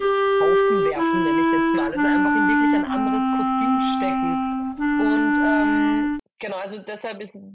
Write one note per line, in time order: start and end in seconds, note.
0.00 0.95 G4
0.95 1.90 E4
1.94 2.85 D4
2.85 4.75 C4
4.77 6.19 D4